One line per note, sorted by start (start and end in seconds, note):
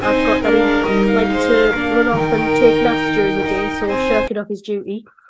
0.00 0.43 C4
0.00 0.44 D#4
0.00 0.41 C5
0.00 0.43 G#5
0.41 0.62 A#3
0.41 0.86 D4
0.41 1.26 A#4
0.41 0.84 F5
0.62 0.83 G#3
0.84 1.29 G3
0.84 1.72 D#4
0.84 1.05 D#5
1.07 2.14 F5
1.29 1.72 G#3
1.29 1.69 C5
1.69 2.12 A#3
1.69 2.13 D4
1.69 3.83 A#4
2.12 3.41 D#3
2.12 4.27 D#4
2.12 3.88 G5
3.46 3.88 D#4
3.86 4.28 C4
3.86 4.28 C5
3.86 4.28 G#5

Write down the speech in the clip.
I've got that he liked to run off and take naps during the day, so shirking off his duty.